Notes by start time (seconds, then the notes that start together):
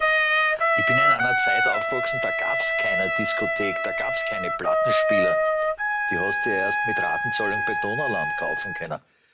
0.00 D#5
0.59 E5
1.18 F#5
1.73 E5
4.63 D#5
5.77 G#5